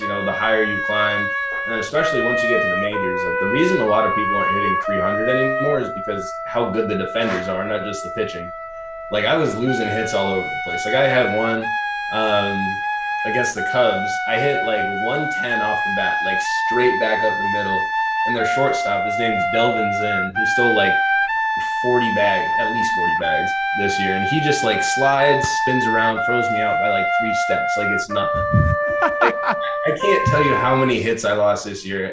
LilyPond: \new Staff \with { instrumentName = "trumpet" } { \time 4/4 \tempo 4 = 62 cis''2 dis''4 b'4 | cis''4 dis''4 e''2~ | e''2 fis''2 | gis''2 fis''2 |
gis''4 a''2 f''4~ | f''4 g''4 a''2 | g''2 a''4 f''4~ | f''4 d''2 c''4 | }